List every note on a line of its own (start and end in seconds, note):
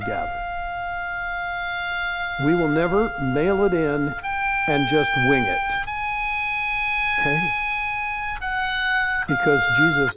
0.00 4.23 F5
4.23 5.86 G5
5.86 8.40 G#5
8.40 9.25 F#5
9.27 10.12 F5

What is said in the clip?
gather. We will never mail it in and just wing it. Okay? Because Jesus